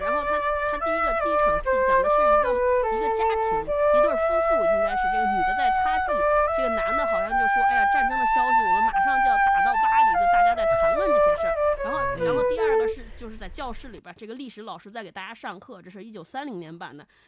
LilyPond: \new Staff \with { instrumentName = "flute" } { \time 4/4 \tempo 4 = 148 d''2 e''4 d''4 | c''4 d''4 b'4 a'4~ | a'4 d''4 e''2 | fis''2. d''4 |
e''2 g''2 | a''2 g''2 | a''4 f''4 e''4 d''4 | e''8 d''8 cis''4 b'4 a'4 | }